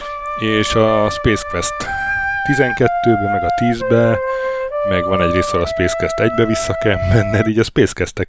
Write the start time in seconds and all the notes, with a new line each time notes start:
0.00 D5
1.85 G5
2.80 F5
3.79 C5
4.70 D5
5.62 E5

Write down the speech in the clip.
és a Space Quest 12-be, meg a 10-be, meg van egy rész, a Space Quest 1-be vissza kell menned, így a Space Quest-ek